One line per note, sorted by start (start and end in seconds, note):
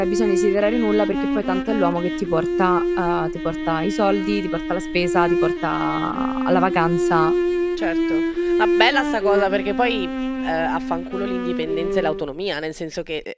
0.00 0.56 F4
0.59 1.11 D#4
1.11 1.39 C#4
1.43 1.65 C4
1.65 1.93 C#4
1.96 2.24 D#4
2.24 3.34 F4
3.34 5.01 D#4
5.01 5.56 F4
5.56 6.12 D#4
6.14 6.68 C4
6.68 7.78 F4
7.78 8.34 E4
8.34 8.90 F4
8.90 9.18 D4
9.20 9.46 G3
9.46 11.10 C4
11.10 11.66 B3
11.66 12.21 G3